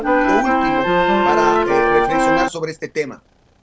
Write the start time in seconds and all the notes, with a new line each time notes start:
0.00 B3 D4 B4 G5
0.23 E4
0.44 C4 E4 C5
0.82 F3 F4 A5
1.07 G3
1.26 A3
1.54 E5
1.66 A#3 D5 G5
2.07 C4 E4 C5